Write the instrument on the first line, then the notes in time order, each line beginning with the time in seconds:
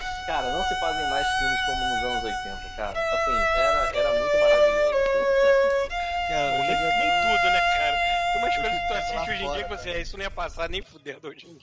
violin
0.00 F#5
2.94 E5
3.93 D5
4.91 C#5
5.89 F5